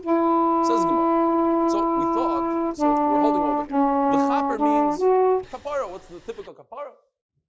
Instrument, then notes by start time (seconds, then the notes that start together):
saxophone
0.00 E4
2.74 D4
3.65 C#4
4.56 D4
4.96 F#4